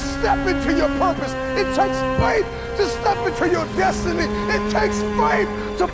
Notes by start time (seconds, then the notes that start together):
0.00 C#4
1.17 C4
2.37 A#3
3.52 G#3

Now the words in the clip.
step into your purpose. It takes faith to step into your destiny. It takes faith to